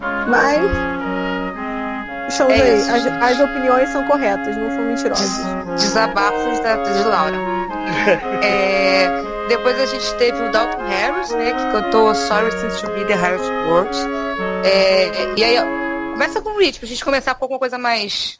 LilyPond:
<<
  \new Staff \with { instrumentName = "flute" } { \time 4/4 \tempo 4 = 117 cis''2 dis''2 | f''1~ | f''2 dis''4 gis''4 | fis''4 f''4 ais''4 gis''4 |
fis''4 f''4 dis''2 | f''8 fis''8 gis''4 fis''4 f''4 | dis''2 gis''4 fis''8 e''8 | dis''2 cis''2 | }
  \new Staff \with { instrumentName = "oboe" } { \time 4/4 f'8 fis'8 gis'4 ais'4 gis'4~ | gis'1~ | gis'2.~ gis'8 ais'8 | c''4 cis''2 c''4 |
dis''4 cis''4 c''2 | cis''4 c''8 cis''8 dis''4. cis''8~ | cis''4 c''4 dis''4 cis''4~ | cis''4 c''4 gis'2 | }
  \new Staff \with { instrumentName = "clarinet" } { \time 4/4 gis4 cis'2 c'4 | cis'1~ | cis'2 c'4 cis'4 | dis'4 gis'4 fis'8 f'8 dis'4 |
gis'1~ | gis'4. f'8 dis'4 f'8 gis'8 | ais'4 gis'2. | a'4 gis'8 fis'8 e'2 | }
  \new Staff \with { instrumentName = "bassoon" } { \time 4/4 cis8 dis8 f4 fis4 gis4 | cis1~ | cis4 cis'4 gis8 fis8 f4 | dis4 cis4 fis4 gis4 |
c'4 cis'4 gis2 | cis'8 dis'8 f'4 ais8 c'8 cis'4 | fis4 gis4 c'4 cis'4 | fis4 gis4 cis2 | }
>>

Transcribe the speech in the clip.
Mas. Estamos é aí. Isso, as, as, opiniões são corretas, não são mentirosas. Desabafos da, de Laura. é. Depois a gente teve o Dalton Harris, né, que cantou Sorry Since to Be the Hardest Word. É, e aí, começa com o Rich, pra gente começar com alguma coisa mais.